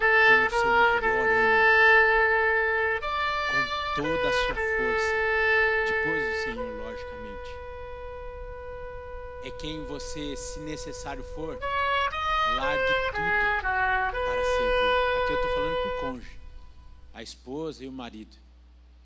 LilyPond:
\new Staff \with { instrumentName = "oboe" } { \time 4/4 \tempo 4 = 119 a'4 ais'4 a'2~ | a'2 d''2 | b'4 a'2.~ | a'4 b'2.~ |
b'1~ | b'2. cis''4 | dis''4 c''4 gis'4 fis'4 | b'1 | }